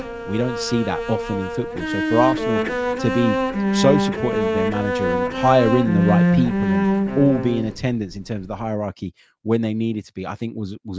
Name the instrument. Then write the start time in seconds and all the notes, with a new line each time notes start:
cello
0.00 A#3
1.79 D#4
2.36 A3
2.68 B3
2.97 C4
3.53 G3
4.15 A3
4.72 B3
5.31 C4
5.86 F3
6.49 G3
7.06 C3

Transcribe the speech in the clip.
We don't see that often in football. So for Arsenal to be so supportive of their manager and hire in the right people and all be in attendance in terms of the hierarchy when they needed to be, I think was was